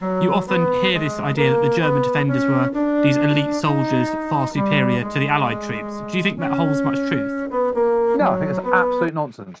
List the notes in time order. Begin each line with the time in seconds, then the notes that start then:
0.00 F#3
0.46 B3
0.93 G#3
1.36 A#3
1.80 B3
2.27 C#4
2.72 D4
3.63 D#4
4.55 G3
5.00 G#3
6.36 C#4
7.50 B3
7.74 A#3
8.19 F#3
8.62 B3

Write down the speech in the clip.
you often hear this idea that the German defenders were these elite soldiers far superior to the Allied troops. Do you think that holds much truth? No, I think it's absolute nonsense.